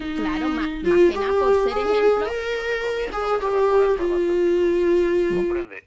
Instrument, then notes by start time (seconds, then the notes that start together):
viola
0.00 D#4
0.84 F4
1.14 G4
1.70 G#4
2.25 A#4
3.12 G#4
3.40 G4
3.98 F4